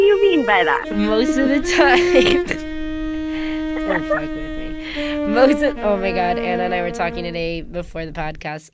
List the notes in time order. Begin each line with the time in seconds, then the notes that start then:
0.00 A#4
0.83 D#4
1.63 F4
2.47 D#4
4.94 D4
5.75 A#3